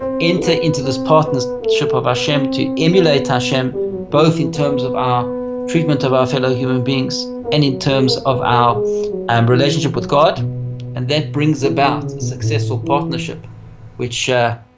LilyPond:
\new Staff \with { instrumentName = "tuba" } { \time 4/4 \tempo 4 = 145 c'4 b4 c'4 b4 | a4 b8 c'4. b4~ | b4 g8 fis8 e4 b4~ | b1~ |
b2 ais8 fis8 gis8 ais8 | b8 ais8 gis4 fis4 e4 | fis4 b,2. | e8 d8 cis8 b,8 a,4 e4 | }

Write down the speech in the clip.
enter into this partnership of Hashem, to emulate Hashem, both in terms of our treatment of our fellow human beings and in terms of our um, relationship with God, and that brings about a successful partnership, which uh,